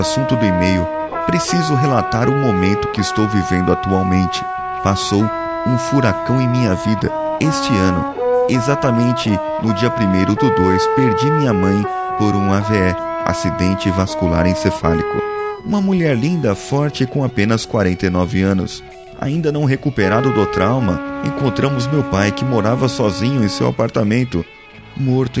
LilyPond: \new Staff \with { instrumentName = "trombone" } { \time 4/4 \tempo 4 = 81 dis'4. e'8 fis'4 gis'4 | fis'2. e'4~ | e'4. dis'8 cis'4 b8 e'8~ | e'8 dis'8 e'4 a'4. gis'8 |
fis'4 e'2 dis'4 | gis'4 fis'2.~ | fis'2. gis'4 | cis'1 | }